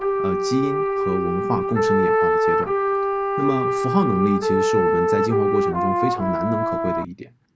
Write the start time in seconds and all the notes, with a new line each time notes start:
0.00 G4
1.75 A4
2.66 G4
4.41 A4
5.29 G4
5.74 F4
6.18 E4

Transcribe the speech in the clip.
呃基因和文化共生演化的阶段。那么符号能力其实是我们在进化过程中非常难能可贵的一点。